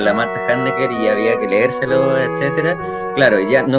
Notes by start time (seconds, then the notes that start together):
0.00 F#3 F#4 A#4 E5
0.92 B3 B4 D#5
1.37 C#5
1.87 E3 G#4
2.77 F#3 F#4 A#4
3.25 E4